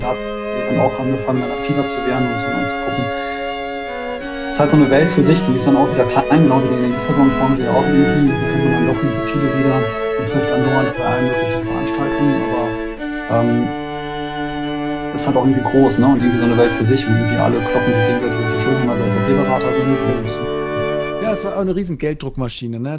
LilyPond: <<
  \new Staff \with { instrumentName = "violin" } { \time 4/4 \tempo 4 = 89 dis''2 f''2~ | f''2~ f''16 fis''4. e''16 | dis''2~ dis''16 e''4 fis''8.~ | fis''16 gis''4 e''2 fis''8.~ |
fis''16 gis''4 a''2 fis''8.~ | fis''1 | g''4 fis''4 g''4 fis''4 | e''2 d''2 | }
  \new Staff \with { instrumentName = "violin" } { \time 4/4 c''2 cis''2~ | cis''2.~ cis''16 b'8 ais'16~ | ais'16 b'2. a'8.~ | a'16 gis'4 cis''2 d''8 cis''16~ |
cis''16 b'4 cis''2 a'8.~ | a'1~ | a'2 b'4 fis'4 | b'4 a'8 g'8 fis'2 | }
  \new Staff \with { instrumentName = "viola" } { \time 4/4 gis'1~ | gis'2~ gis'16 cis'4 fis'8.~ | fis'2~ fis'16 b4 dis'8.~ | dis'16 e'2 a'4.~ a'16~ |
a'16 e'2. d'8.~ | d'1 | e'4 d'2.~ | d'4 cis'4 a2 | }
  \new Staff \with { instrumentName = "cello" } { \time 4/4 gis2 cis'2~ | cis'4.~ cis'16 b8 ais8 gis8 fis8.~ | fis16 b4 a4 gis4 fis8.~ | fis16 e4 a2 d'8.~ |
d'16 e'4 a2 d'8.~ | d'16 d2~ d8. d'4 | cis'4 d'4 b4 a4 | g4 a4 d2 | }
>>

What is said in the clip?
da hat irgendwann auch angefangen, dann aktiver zu werden und so mal zu gucken. Das ist halt so eine Welt für sich, die ist dann auch wieder klein, genau wie die Energieversorgungsbranche ja auch irgendwie. Irgendwie ja. kennt man dann doch irgendwie viele wieder und trifft andauernd bei allen möglichen Veranstaltungen, aber ähm, ist halt auch irgendwie groß, ne? Und irgendwie so eine Welt für sich und irgendwie alle klopfen sich gegenseitig auf die Schultern, weil sie SAP-Berater sind. Genau. ja, es war auch eine riesen Gelddruckmaschine, ne?